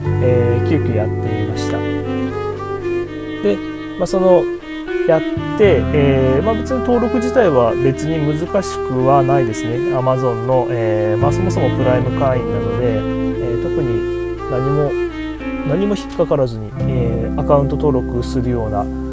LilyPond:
\new Staff \with { instrumentName = "viola" } { \time 4/4 \tempo 4 = 117 f'2~ f'8 dis'8 d'4 | c'8 gis'8 g'8 f'8 dis'2 | f'4 dis'8 f'8 dis'8 d'8 c'4 | d'8 dis'8 g'8 gis'4 g'8 f'8 dis'8~ |
dis'8 g'4 f'4 dis'8 f'8 g'8~ | g'8 f'2 dis'8 d'8 c'8 | ais4 c'4 f'2 | g'4 f'8 dis'8 cis'2 | }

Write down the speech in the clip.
えー、急遽やってみました。で、まあ、そのやって、えーまあ、別に登録自体は別に難しくはないですね。Amazon の、えーまあ、そもそもプライム会員なので、え、特に何も何も引っかからずに、え、アカウント登録するような、